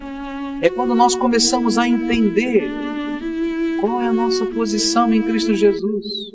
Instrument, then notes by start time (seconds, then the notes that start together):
viola
0.00 C#4
0.66 F#4
1.30 E4
2.58 D4
3.20 E4
3.86 F#4
4.52 E4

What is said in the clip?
É quando nós começamos a entender qual é a nossa posição em Cristo Jesus.